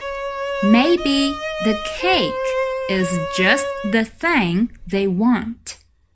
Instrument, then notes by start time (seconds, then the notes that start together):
violin
0.00 C#5
0.97 D#5
1.98 C5
2.98 C#5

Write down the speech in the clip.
Maybe the cake is just the thing they want.